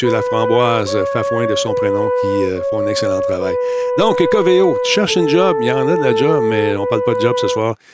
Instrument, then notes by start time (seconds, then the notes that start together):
horn
0.02 B4
0.85 C#5
1.66 B4
2.54 C#5
3.38 B4
5.07 A4
6.75 B4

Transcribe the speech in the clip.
Laframboise, Fafouin de son prénom, qui euh, font un excellent travail. Donc, Coveo, tu cherches une job? Il y en a de la job, mais on parle pas de job ce soir.